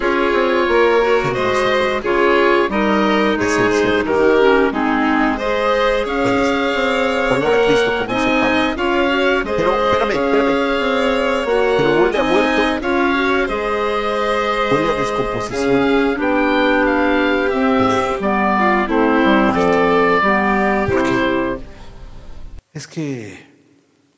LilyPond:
<<
  \new Staff \with { instrumentName = "oboe" } { \time 4/4 \tempo 4 = 89 cis''2 dis''4 cis''4 | dis''4 cis''8 c''8 ais'4 gis'4 | dis''4 f''2 fis''4 | gis''4 f''4 dis''4 f''4~ |
f''4 fis''4 gis''4 f''4 | dis''2. f''4 | g''4 f''4 e''4 d''4 | c''4 d''2 c''4 | }
  \new Staff \with { instrumentName = "violin" } { \time 4/4 gis'4 ais'4 c''4 gis'4 | ais'4 gis'4 g'4 dis'4 | c''4 cis''2. | dis''4 cis''4 c''4 cis''4~ |
cis''2 dis''4 cis''4 | c''2. gis'4 | g'2.~ g'8 f'8 | e'4 a'4 g'2 | }
  \new Staff \with { instrumentName = "clarinet" } { \time 4/4 f'4. fis'4. f'4 | dis'2~ dis'8 cis'8 c'4 | gis'2. ais'4 | dis'4 f'8 fis'8 gis'2~ |
gis'4 fis'8 f'8 dis'4 f'8 fis'8 | gis'2. cis'4 | d'2 c'4 b4 | c'2 b4 e'4 | }
  \new Staff \with { instrumentName = "bassoon" } { \time 4/4 cis'8 c'8 ais4 gis4 cis4 | g4 gis4 dis4 gis4~ | gis4 cis'4 c'4 ais4 | c'4 cis'4 gis4 cis'4 |
c'4 ais4 c'4 cis'4 | gis2. cis4 | b2 c'4 g4 | a8 g8 f4 g4 c4 | }
>>